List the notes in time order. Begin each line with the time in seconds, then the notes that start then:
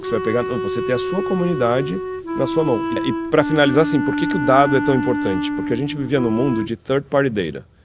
0.00 F#4
2.23 E4
3.32 D4
6.12 E4